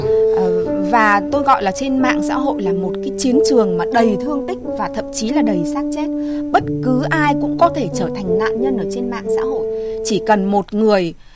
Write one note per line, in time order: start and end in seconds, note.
0.00 0.65 A3
0.65 1.31 D4
1.32 1.98 C#4
1.99 2.61 D4
2.61 3.27 G3
3.31 3.95 A3
3.95 4.61 B3
4.64 5.27 C#4
5.27 6.59 D4
6.60 7.24 D3
7.24 7.57 D4
7.60 7.91 C#4
7.91 8.24 B3
8.26 8.57 A3
8.57 9.23 G3
9.23 10.55 A3